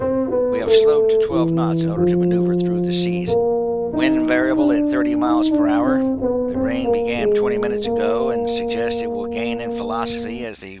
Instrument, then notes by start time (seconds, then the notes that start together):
tuba
0.00 C4
0.30 B3
0.66 A3
1.30 E3
1.96 F3
3.27 A#3
3.92 D#4
4.56 D4
5.21 D#4
5.50 D4
5.85 C4
6.21 B3
6.54 C4
6.84 A#3
7.19 G#3
7.83 A#3